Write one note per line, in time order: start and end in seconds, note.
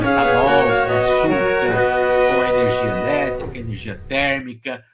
0.00 0.21 C#4
0.00 0.46 G#4
0.00 1.07 C#5
0.00 0.45 F5
0.22 0.43 B3
0.45 0.86 A#3
0.45 3.40 F#4
0.45 0.66 F#5
0.67 0.87 F5
0.86 1.28 B3
0.86 1.28 D#5
1.07 1.28 B4
1.28 1.70 F#3
1.28 1.70 A#4
1.28 1.71 C#5
1.70 3.41 B3
1.70 3.38 B4
1.70 3.39 D#5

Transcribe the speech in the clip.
etanol, com açúcar, com com a energia elétrica, energia térmica,